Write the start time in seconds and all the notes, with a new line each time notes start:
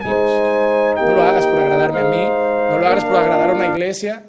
0.00 G#3 D#4 G#5
0.07 C5
0.95 A#3 G4 G5
1.91 G#3 C5 F5
2.85 A#3 D4 A#4
3.31 F4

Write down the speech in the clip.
Dios. No lo hagas por agradarme a mí, no lo hagas por agradar a una iglesia,